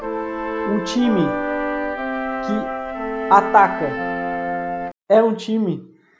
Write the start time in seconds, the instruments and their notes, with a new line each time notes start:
0.00 bassoon A3, clarinet E4, oboe A4, flute C5
0.97 bassoon B3, clarinet D4, oboe G4, flute D5
1.96 bassoon C4, clarinet C4, flute E5
2.94 bassoon A3, oboe A4
3.93 bassoon F3, flute F5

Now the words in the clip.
um time que ataca é um time